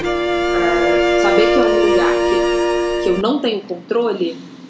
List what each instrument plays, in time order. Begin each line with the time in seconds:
0.00 cello A#3, viola F4, violin D5 F5
1.67 violin A#5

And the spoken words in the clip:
É, saber que é um lugar que, que eu não tenho controle